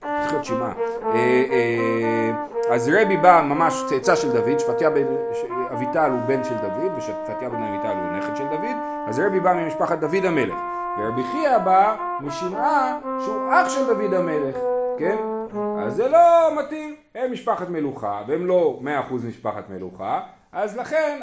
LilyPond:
\new Staff \with { instrumentName = "trombone" } { \time 4/4 \tempo 4 = 120 d'4 c'8 ais8 a4 ais8 c'8 | d'4 ais4 d'4 c'4 | ais2. f'8 d'8 | dis'2. d'4~ |
d'2. dis'4 | e'4 f'2 e'4 | f'8 e'8 d'4 c'2~ | c'4 b4 a4 gis4 | }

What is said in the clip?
צריך להיות שמעה. אה, אה, אז רבי בא ממש צאצא של דוד, שפטיה בן אביטל הוא בן של דוד, ושפטיה בן אביטל הוא נכד של דוד, אז רבי בא ממשפחת דוד המלך. ורבי חייא בא משמעה שהוא אח של דוד המלך, כן? כן? אז זה לא מתאים, הם משפחת מלוכה, והם לא מאה אחוז משפחת מלוכה, אז לכן